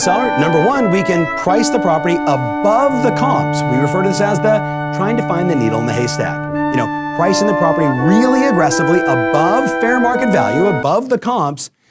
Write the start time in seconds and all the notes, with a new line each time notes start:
0.00 B3 D4 B4 G5
0.71 C#4 E4 A4 E5
1.45 D4 F#5
2.90 D3
6.49 D4 A5
7.23 F4 D5
7.97 D#4 F#4 B4
8.68 E4 G5
10.10 B3 D#4 F#5
10.51 A4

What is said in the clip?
Seller, number one, we can price the property above the comps. We refer to this as the trying to find the needle in the haystack. You know, pricing the property really aggressively above fair market value, above the comps,